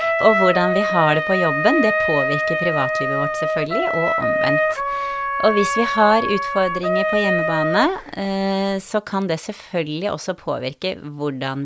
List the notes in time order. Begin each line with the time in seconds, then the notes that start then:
0.00 E5
0.52 D#5
3.69 E5
4.21 D#5
4.75 C#5
6.82 D#5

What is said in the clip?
Og hvordan vi har det på jobben, det påvirker privatlivet vårt selvfølgelig, og omvendt. Og hvis vi har utfordringer på hjemmebane, eh, så kan det selvfølgelig også påvirke hvordan